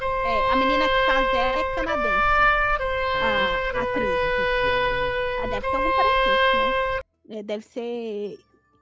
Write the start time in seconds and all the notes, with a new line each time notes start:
0.00 C5
1.87 D5
2.79 C5
3.73 B4
5.62 C5